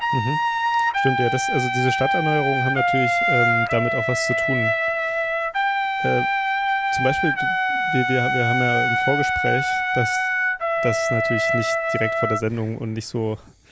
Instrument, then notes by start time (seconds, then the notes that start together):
trumpet
0.00 A#5
0.94 G5
2.75 F5
3.68 E5
5.53 G5
7.36 F#5
10.59 E5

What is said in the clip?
Mhm. Stimmt, ja. Das, also diese Stadterneuerungen haben natürlich ähm, damit auch was zu tun. Äh, zum Beispiel, wir, wir, wir haben ja im Vorgespräch, dass das natürlich nicht direkt vor der Sendung und nicht so